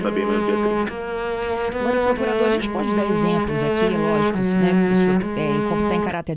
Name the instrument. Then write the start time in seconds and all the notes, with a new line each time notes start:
cello
0.00 G#3
0.88 A#3
1.72 B3
2.17 A3
2.61 G#3
3.47 A3
3.91 G#3
4.34 F#3
5.22 G#3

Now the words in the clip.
saber no dia 30. Agora, procurador, a gente pode dar exemplos aqui, lógicos, né? Senhor, é, como está em caráter